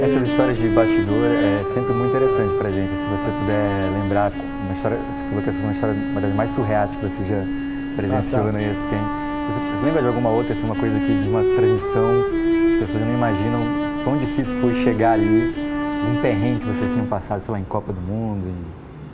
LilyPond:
\new Staff \with { instrumentName = "viola" } { \time 4/4 \tempo 4 = 112 c'8 d'8 e'4 d'4 g'4~ | g'4 d'2. | cis'1~ | cis'1 |
d'1 | cis'4 fis'4 g'4 e'4 | d'2. b4 | e'4 d'2 b4 | }